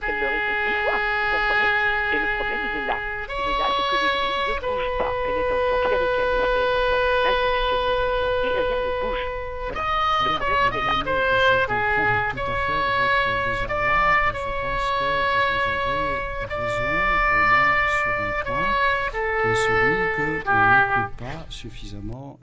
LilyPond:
\new Staff \with { instrumentName = "oboe" } { \time 4/4 \tempo 4 = 91 gis'1~ | gis'4 cis''2 b'4~ | b'1~ | b'2~ b'8. dis''4 cis''16~ |
cis''16 dis''8 c''4 gis'4 cis''4~ cis''16~ | cis''8. d''4 cis''2~ cis''16~ | cis''4 d''2. | cis''4 a'2 g'4 | }